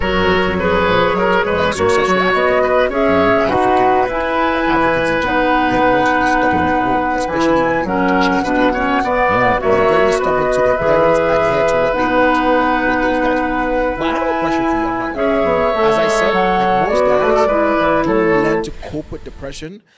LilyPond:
<<
  \new Staff \with { instrumentName = "flute" } { \time 4/4 \tempo 4 = 103 cis''1 | dis''4 e''4 fis''4 gis''4~ | gis''4 fis''2.~ | fis''8 gis''4 fis''2~ fis''8~ |
fis''8 e''4 dis''4 e''4.~ | e''8 fis''2.~ fis''8 | gis''2 e''2 | fis''4 d''2 cis''4 | }
  \new Staff \with { instrumentName = "oboe" } { \time 4/4 ais'4 b'4 ais'8 b'8 cis''4~ | cis''8 b'8 cis''4 b'2~ | b'1~ | b'4. ais'4 b'8 cis''8 d''8~ |
d''8 cis''4 b'2~ b'8~ | b'1~ | b'2 cis''2~ | cis''4. b'16 a'16 b'4 a'4 | }
  \new Staff \with { instrumentName = "clarinet" } { \time 4/4 fis'4 gis'2 fis'4~ | fis'4 gis'4 fis'4 e'4~ | e'4 dis'2.~ | dis'8 e'4 cis'4 d'8 cis'8 b8~ |
b8 fis'2 gis'4.~ | gis'8 dis'2.~ dis'8 | e'2 gis'4 a'4~ | a'4 fis'4 e'2 | }
  \new Staff \with { instrumentName = "bassoon" } { \time 4/4 fis4. f8 fis8 gis8 ais8 fis8 | b4 cis'4 dis'4 e'4 | e4 b2.~ | b8 e4 fis4 b,4 b8~ |
b8 ais4 b4 e4.~ | e8 b2.~ b8 | e'2 cis'8 b8 a8 gis8 | fis4 b8 a8 gis8 e8 a4 | }
>>